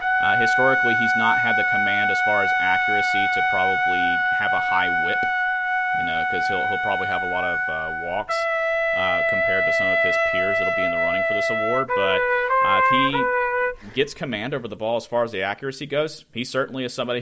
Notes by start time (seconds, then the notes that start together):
0.00 F#5
8.28 E5
11.88 B4
12.49 C5
13.13 B4